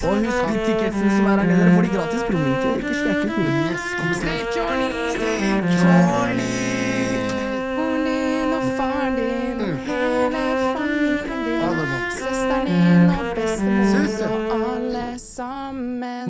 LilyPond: \new Staff \with { instrumentName = "cello" } { \time 4/4 \tempo 4 = 128 c'8 b8 a4 g4 f4 | ais4 c'4 d'4 e'4 | f'4 ais4 c'8 ais8 a8 g8 | f4 c'2.~ |
c'1~ | c'4 b4 c'4 d'4 | e'4 f'4 c'4 f4 | ais8 a8 g4 a2 | }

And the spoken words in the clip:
Og husk de ticketsene som er her nede. Dere får de gratis, broren min. Ikke, ikke skjekk ut, bror. Yes, Stay chorny! Stay chorny! Moren din og faren din og hele familien din. Søsteren din og bestemor Søster. og alle sammen.